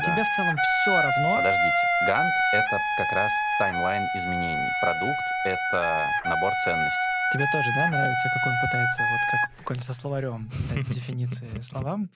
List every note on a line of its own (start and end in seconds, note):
0.00 0.53 G#5
0.56 1.08 F#5
1.08 2.13 F5
2.14 2.67 F#5
2.67 3.72 G#5
3.72 5.81 F#5
5.81 6.20 G#5
6.23 7.38 F#5
7.38 7.91 G#5
7.91 8.96 F#5
8.96 9.49 G#5